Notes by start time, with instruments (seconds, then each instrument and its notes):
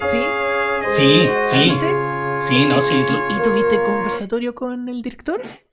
0.00 tuba C#4, trombone G#4, horn C#5, trumpet F5
0.81 tuba G#3, horn C5, trumpet D#5
1.26 trombone F#4
1.66 tuba C#3, trombone F4, horn G#4, trumpet C#5
3.36 tuba A#3, horn A#4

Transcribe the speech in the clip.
Sí. Sí, sí. ¿La viste? Sí, no, sí. Tú... ¿Y, tuviste conversatorio con el director?